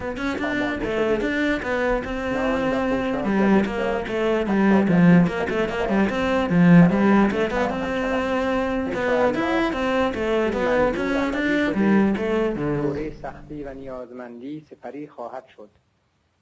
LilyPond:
\new Staff \with { instrumentName = "cello" } { \time 4/4 \tempo 4 = 148 b8 cis'8 d'4 a4 d'4 | b4 c'2. | g4 ais4 a4 g4 | f4 ais8 a8 ais8 g8 c'4 |
f4 g4 a8 b8 c'4~ | c'2 b4 e'4 | c'4 a4 b4 cis'4 | d'4 g4 a4 d4 | }